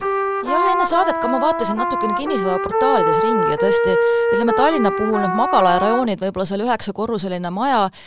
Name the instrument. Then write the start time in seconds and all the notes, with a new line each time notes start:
trombone
0.00 G4
0.46 F4
0.90 E4
1.77 F4
2.26 G4
2.70 A4
3.57 A#4
4.46 A4
4.70 G4
5.13 F#4